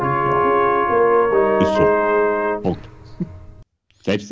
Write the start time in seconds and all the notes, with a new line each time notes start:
0.00 C#3 F4 G#4 C#5
0.43 C#4
0.88 A#3 A#4
1.30 G3 D#4
1.72 G#3 G#4 C5